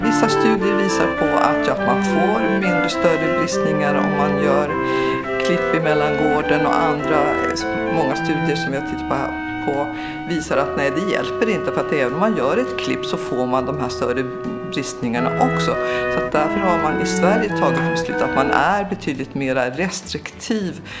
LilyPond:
<<
  \new Staff \with { instrumentName = "trumpet" } { \time 4/4 \tempo 4 = 103 a'4 d''2 g''4~ | g''8 f''8 e''4 d''2 | c''4 e''4 fis''4 g''8 fis''8 | e''4 fis''8 g''16 a''16 g''4 fis''4~ |
fis''2 dis''2~ | dis''1~ | dis''2 e''4 dis''4 | e''4 fis''4 gis''4 fis''4 | }
  \new Staff \with { instrumentName = "horn" } { \time 4/4 f'8 g'8 a'4 d''4. b'8 | c''8 d''8 c''2 b'4 | g'4 c''2 b'8 a'8 | g'4 c''4 b'2~ |
b'1~ | b'1~ | b'1~ | b'4 a'4 b'4. a'8 | }
  \new Staff \with { instrumentName = "clarinet" } { \time 4/4 d'8 e'8 f'8 e'8 d'4 g'8 f'8 | e'8 d'8 e'8 f'8 g'8 d'8 g'8 f'8 | e'4 g'4 a'8 c'8 d'4 | e'2. dis'4~ |
dis'2 fis'2~ | fis'1~ | fis'2 gis'4 fis'4 | e'4. dis'8 e'4 dis'4 | }
  \new Staff \with { instrumentName = "cello" } { \time 4/4 d4 d'8 c'8 ais8 a8 g4 | a8 b8 c'4 g2 | c4 c'8 b8 a4 b4 | c'8 b8 a4 e4 b4~ |
b1~ | b1~ | b2 e4 b4 | gis4 fis4 e4 b4 | }
>>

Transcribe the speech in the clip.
Vissa studier visar på att, ja, att man får mindre större bristningar om man gör klipp i mellangården och andra, många studier som vi har tittat på, på visar att nej, det hjälper inte för att även om man gör ett klipp så får man de här större bristningarna också. Så att därför har man i Sverige tagit beslut att man är betydligt mer restriktiv